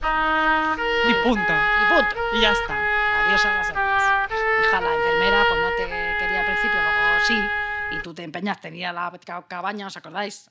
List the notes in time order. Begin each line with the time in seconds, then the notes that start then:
0.02 D#4
0.77 A#4
1.34 G#4
2.15 A#4
2.69 G#4
3.74 G4
4.30 A4
4.79 A#4
5.90 G#4